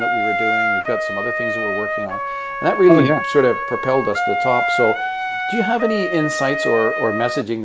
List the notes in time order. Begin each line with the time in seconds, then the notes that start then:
0.00 F5
0.84 D#5
2.09 C#5
4.14 F5
4.94 F#5
5.78 D#5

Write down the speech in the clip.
that we were doing. We've got some other things that we're working on, and that really oh, yeah. sort of propelled us to the top. So, do you have any insights or, or messaging